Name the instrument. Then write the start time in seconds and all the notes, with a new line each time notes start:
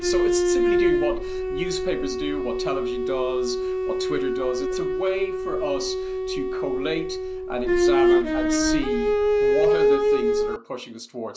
viola
0.00 F4
1.18 F#4
7.65 F4
8.24 D#4
8.81 G#4